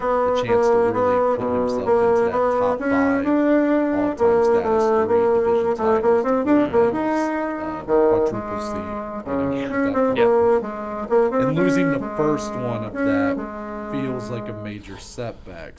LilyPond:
\new Staff \with { instrumentName = "bassoon" } { \time 4/4 \tempo 4 = 130 b4 ais4 b4 b,4 | ais4 b4 cis'4 d'4~ | d'4 ais4 a4 ais4~ | ais8 a8 ais8 c'8 d'8 ais8 dis'4~ |
dis'4 dis4 gis2 | cis4 cis'8 c'8 ais4 gis4 | ais8 c'8 cis'4 gis2 | cis'4 gis2. | }